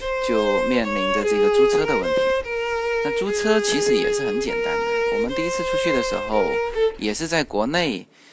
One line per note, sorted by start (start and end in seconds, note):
0.00 0.82 C5
0.83 1.22 C#5
1.22 1.83 G#4
1.83 2.02 A#4
2.02 2.43 C5
2.44 3.25 A#4
3.27 4.46 G#4
4.46 5.28 A#4
5.29 6.31 C5
6.32 6.72 A#4
6.74 6.94 A4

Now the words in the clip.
就面临着这个租车的问题。那租车其实也是很简单的。我们第一次出去的时候，也是在国内